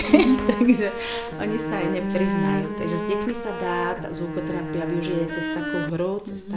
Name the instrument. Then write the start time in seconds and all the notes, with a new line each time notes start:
cello
0.00 G#3
0.65 A#3
1.31 D#3
1.98 G3
2.63 G#3
3.30 A#3
3.98 D#3
5.28 D#4
5.58 D4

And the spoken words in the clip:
mm. takže oni sa aj nepriznajú. Takže s deťmi sa dá tá zvukoterapia využiť cez takú hru, cez mm-hmm.